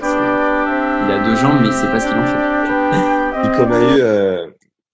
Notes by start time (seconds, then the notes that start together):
0.00 B3 D4 G4 D5
0.65 C4 E5
1.32 C4
1.99 D4 D5
2.67 B3 G5
3.32 C4 D#5
3.64 A#3 D4 D5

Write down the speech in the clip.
C'est il a deux jambes mais il sait pas ce qu'il en fait. Nico Mahu, euh,